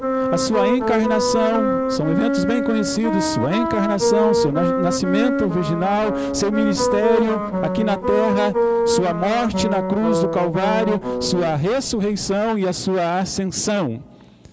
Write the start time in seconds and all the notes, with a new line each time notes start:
0.00 C4
0.51 B3
0.79 A3
1.01 B3
1.50 C4
2.00 C#4
3.02 D#4
3.49 E4
3.98 A#3
4.53 C4
5.00 C#4
5.48 G#3
6.01 C#3
6.50 C#4
6.76 B3
7.00 A#3
7.26 G#3
7.50 F#3
8.00 B3
8.52 A#3
9.02 G#3
9.51 F#3
10.00 E3
10.52 F#3
11.00 B2